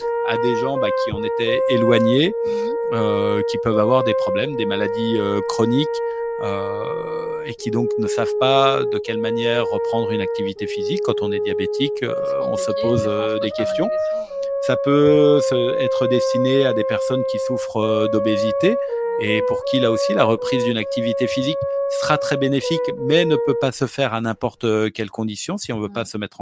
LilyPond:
\new Staff \with { instrumentName = "horn" } { \time 4/4 \tempo 4 = 81 ais'4 c''8 ais'8 c''4 ais'4~ | ais'4 c''4 ais'2~ | ais'2~ ais'16 gis'4.~ gis'16~ | gis'16 ais'2 gis'4.~ gis'16~ |
gis'16 cis''2 dis''4 cis''8.~ | cis''16 c''2.~ c''8. | cis''4. ais'8 b'8 cis''4 b'8 | cis''2~ cis''8 b'8 ais'4 | }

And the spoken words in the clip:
à des gens bah, qui en étaient éloignés, mmh euh, qui peuvent avoir des problèmes, des maladies euh, chroniques. Euh, et qui donc ne savent pas de quelle manière reprendre une activité physique. Quand on est diabétique, on se pose des questions. Ça peut être destiné à des personnes qui souffrent d'obésité et pour qui, là aussi, la reprise d'une activité physique sera très bénéfique, mais ne peut pas se faire à n'importe quelle condition si on ne veut pas se mettre